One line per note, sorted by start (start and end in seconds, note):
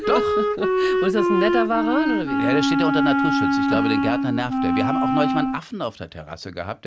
0.00 0.56 G#4
0.59 1.13 F#4
1.13 1.68 F4
1.69 2.23 D#4
2.23 4.45 C#4
4.46 5.57 C4